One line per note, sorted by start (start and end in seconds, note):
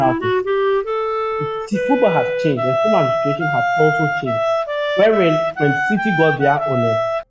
0.00 0.20 E4
0.20 0.41 F#4
0.44 0.84 G4
0.84 1.69 A4
1.72 2.56 B4
2.56 3.38 E5
3.38 4.23 F5
4.24 4.66 E5
4.66 5.09 D5
5.10 5.53 E5
5.55 5.96 F#5
5.96 6.38 G5
6.38 6.58 F#5
6.58 7.22 E5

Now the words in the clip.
out is, see, football has changed, and football administration has also changed. Where when when City got their owners,